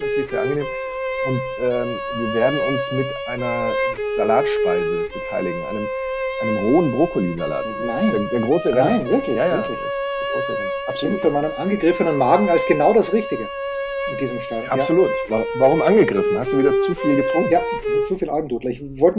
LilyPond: \new Staff \with { instrumentName = "violin" } { \time 4/4 \tempo 4 = 106 gis'8 g'8 c''2 cis''4~ | cis''2 c''4 gis'4~ | gis'4 c''2.~ | c''4 cis''2 dis''4 |
cis''1~ | cis''4 c''2 cis''4~ | cis''2 c''4 ais'4~ | ais'8 gis'8 g'4 c''4 ais'8 gis'8 | }